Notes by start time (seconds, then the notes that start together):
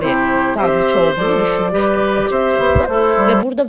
0.00 C3 E4 G4 C5
0.56 C4 G4 C5 E5
1.15 F3 A4 D5
1.71 G3 G4 B4
2.30 C4 C5 E5
2.58 B3
2.85 A3 E4 A4 C5
3.16 G3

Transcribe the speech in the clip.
bir Skandiç olduğunu düşünmüştüm açıkçası. Ve burada